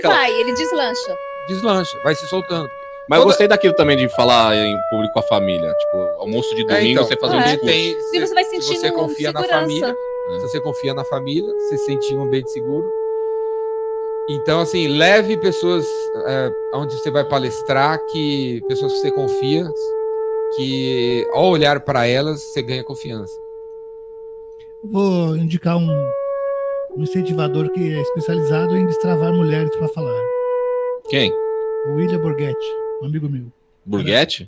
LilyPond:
\new Staff \with { instrumentName = "horn" } { \time 4/4 \tempo 4 = 58 b'4 cis''2 d''4 | e''4 d''4 a'2~ | a'4 b'2 gis'4 | a'1~ |
a'2 g'4 a'4 | ais'4 a'2.~ | a'4 cis''4 fis'4 b'16 a'8.~ | a'4 b'4 a'2 | }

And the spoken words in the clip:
vai, lá. ele deslancha. Deslancha, vai se soltando. Mas Toda... eu gostei daquilo também de falar em público com a família. Tipo, almoço de é, domingo, é, então, você fazer é. um discurso. Tem, se, você vai sentindo se você confia segurança. na família, é. Se você confia na família, se sente um ambiente seguro. Então, assim, leve pessoas é, onde você vai palestrar, que pessoas que você confia, que ao olhar para elas, você ganha confiança. vou indicar um, um incentivador que é especializado em destravar mulheres para falar. Quem? O William Borghetti, um amigo meu. Borghetti?